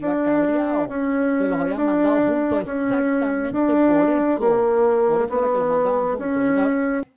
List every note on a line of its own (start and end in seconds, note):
0.01 0.88 D4
0.88 1.76 C#4
1.76 2.64 D4
2.65 3.53 C#4
3.53 4.40 D4
4.40 5.28 A#3
5.29 6.17 B3
6.18 7.03 C#4